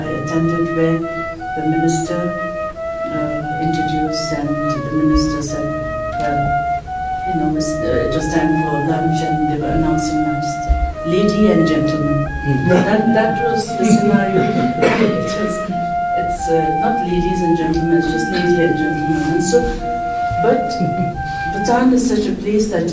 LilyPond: \new Staff \with { instrumentName = "flute" } { \time 4/4 \tempo 4 = 88 dis''4. e''8 fis''4 dis''4 | e''4 fis''4 e''8 dis''8 cis''4 | dis''4 f''4 fis''4 dis''4 | gis''4 fis''4 f''2 |
dis''2 gis''4 g''4 | f''2 dis''4 f''4 | g''4 gis''4 g''2~ | g''4 f''2 g''4 | }